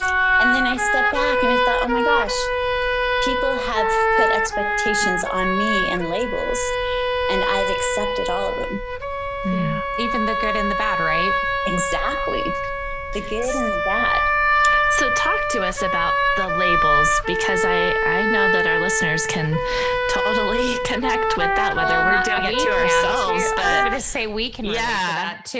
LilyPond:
\new Staff \with { instrumentName = "oboe" } { \time 4/4 \tempo 4 = 80 fis'4 gis'8 b'4 ais'8 b'4~ | b'4 a'4 gis'4 cis''4 | b'1 | cis''1~ |
cis''2 d''2~ | d''4 cis''4 d''4 a'4~ | a'2 b'2 | a'8 g'8 fis'4 b'4 a'8 g'8 | }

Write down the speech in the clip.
And then I stepped back and I thought, oh my gosh, people have put expectations on me and labels, and I've accepted all of them. Mm-hmm. Yeah. Even the good and the bad, right? Exactly. The good and the bad. So talk to us about the labels because I I know that our listeners can totally connect with that whether well, we're doing it to ourselves. But, I was going to say we can yeah. that too.